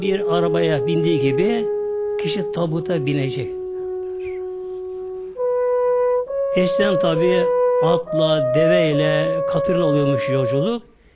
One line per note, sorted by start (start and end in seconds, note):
0.00 2.67 G#4
2.67 5.36 F#4
5.36 6.25 B4
6.26 7.13 C#5
7.13 8.02 B4
8.06 8.91 D#5
8.91 10.71 C#5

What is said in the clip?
bir arabaya bindiği gibi kişi tabuta binecek. Eskiden tabi atla, deveyle, katırla oluyormuş yolculuk.